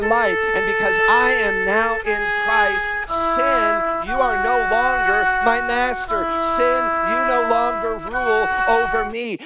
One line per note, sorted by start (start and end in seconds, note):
0.01 2.04 A4
2.04 3.06 G#4
3.08 4.05 E4
4.05 6.07 F#4
6.07 8.10 E4
8.11 9.13 F#4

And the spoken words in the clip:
life. And because I am now in Christ, sin, you are no longer my master. Sin, you no longer rule over me.